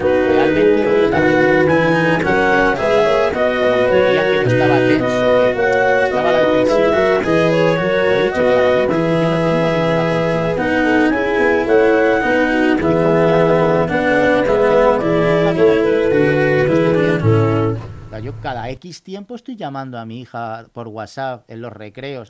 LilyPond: <<
  \new Staff \with { instrumentName = "clarinet" } { \time 4/4 \tempo 4 = 108 b'2 fis''4 gis''4 | fis''4 e''4 dis''4 cis''4 | b'4 dis''4 fis''4 dis''4 | e''4 dis''8 cis''4. dis''4 |
e''2. fis''4 | gis''4 fis''2 e''4~ | e''4 fis''4 e''4 d''4 | cis''8 b'2~ b'8 a'4 | }
  \new Staff \with { instrumentName = "horn" } { \time 4/4 fis'4 gis'4 b'2 | ais'4 b'8 cis''8 dis''8 b'4 ais'8 | fis'4 b'4 cis''4 b'4~ | b'8 ais'8 b'4 ais'4 b'4~ |
b'2.~ b'8 a'8 | gis'4 cis''4 b'8 fis'8 gis'4~ | gis'4 b'2 gis'4 | a'2 gis'4 e'4 | }
  \new Staff \with { instrumentName = "cello" } { \time 4/4 dis'4. e'8 fis'4 e'8 dis'8 | cis'4 gis'4 fis'2 | dis'4 fis'2. | e'8 fis'8 gis'4 fis'2 |
gis'2. dis'4 | e'2 dis'4 b4~ | b4 d'4 b4 e'4~ | e'4 fis'4 e'8 d'8 cis'4 | }
  \new Staff \with { instrumentName = "tuba" } { \time 4/4 b8 ais8 gis4 dis4 e4 | fis4 gis8 ais8 b4 fis4 | b,4 b4 ais4 b8 dis'8 | gis8 fis8 e4 fis4 b4 |
e2. b4 | cis'8 b8 a4 b4 e4~ | e4 b4 gis4 e4 | a4 d4 e4 a,4 | }
>>